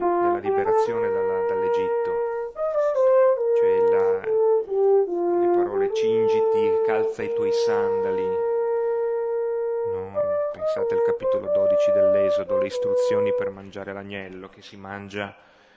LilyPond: \new Staff \with { instrumentName = "horn" } { \time 4/4 \tempo 4 = 142 f'4 g'8 a'8 ais'2~ | ais'2 dis''8 d''8 c''4 | ais'2 a'4 g'4 | f'4. g'8 a'2~ |
a'4 ais'2.~ | ais'1 | d''4 dis''8 ais'4 c''8 d''4~ | d''4. c''8 b'2 | }